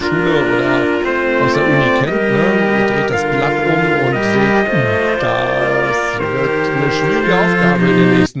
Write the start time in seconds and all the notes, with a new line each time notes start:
0.00 A#3 D4 F4 A#4
1.03 A3 C4 C5
1.53 D5
2.06 G3 G4 A#4 D#5
3.10 D3 F4 F5
4.12 G3 G4 D#5
4.65 A3 F4 C5
5.18 A#3 D5
5.69 A#4
6.19 D#3 G4 C5
7.23 F3 F4 A4
7.78 D#4 G4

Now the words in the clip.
Schule oder aus der Uni kennt. Ne? Ihr dreht das Blatt um und seht, uh, das wird eine schwierige Aufgabe in den nächsten